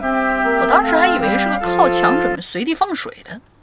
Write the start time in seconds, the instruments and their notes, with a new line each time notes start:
0.00 bassoon C4, clarinet C4, oboe G4, flute E5
0.43 bassoon A#3
0.80 bassoon A3, flute F5
0.86 oboe F4
1.20 bassoon G3, oboe G4
1.59 bassoon F3, clarinet F4, oboe A4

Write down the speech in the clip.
我当时还以为是个靠墙准备随地放水的。